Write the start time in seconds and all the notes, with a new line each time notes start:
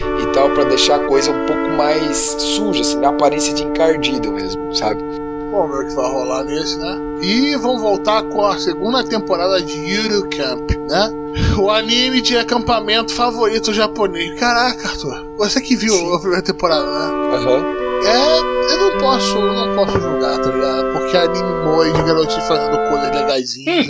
0.00 D4 F#4 A4 D5
1.10 C#4 E4 E5
2.21 D4 F#5
4.42 D3
16.65 D4 F#4 D5
17.76 B3 B4
18.89 G3 G4
20.00 C4 C5 E5
21.11 B3
22.21 A3 A4 F5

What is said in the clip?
e tal pra deixar a coisa um pouco mais suja, assim, dá aparência de encardido mesmo, sabe? Vamos ver o que vai rolar nesse, né? E vão voltar com a segunda temporada de Yuru Camp, né? O anime de acampamento favorito japonês. Caraca, Arthur. Você que viu Sim. a primeira temporada, né? Aham. É, eu não posso, eu não posso julgar, tá ligado? Porque anime moe de garotinhos fazendo coisas legaisinhas.